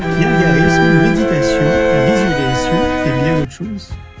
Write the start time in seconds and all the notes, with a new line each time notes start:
0.00 E3 E4 G4 G5
1.16 A3 C5 F#5
2.28 B3 D#4 B4